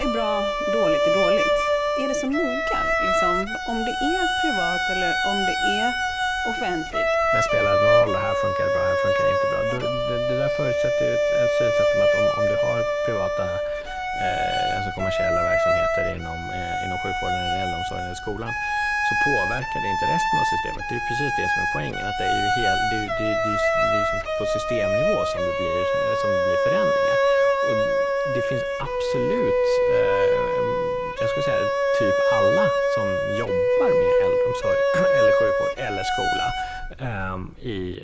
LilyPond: \new Staff \with { instrumentName = "violin" } { \time 4/4 \tempo 4 = 52 d''2 e''4 fis''4~ | fis''2 e''8 d''8 cis''4~ | cis''8 d''2.~ d''8 | fis''4 e''4 fis''2 |
gis''4 a''4 gis''4 fis''4 | e''4 dis''4 cis''2~ | cis''4 b'2 cis''4~ | cis''4 b'4 cis''4 fis''4 | }